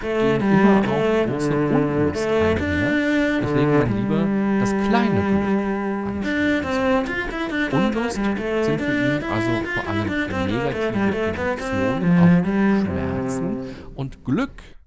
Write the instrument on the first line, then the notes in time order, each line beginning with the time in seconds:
cello
0.02 A3
0.40 G3
0.86 A3
1.28 D3
2.14 A3
2.59 D4
3.43 D3
3.86 G3
6.23 D4
6.63 C4
7.07 F4
7.31 E4
7.50 D4
7.71 C4
7.93 A#3
8.15 G3
8.37 A3
8.79 D4
9.21 E4
9.64 F4
9.85 E4
10.08 D4
10.31 C4
10.49 A#3
10.72 A3
10.93 G3
11.12 A3
11.36 B3
11.59 C4
12.01 F3
12.43 G3
12.87 C3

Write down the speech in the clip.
gehe immer auch große Unlust einher, weswegen man lieber das kleine Glück anstreben sollte. Unlust sind für ihn also vor allem negative Emotionen, auch Schmerzen, und Glück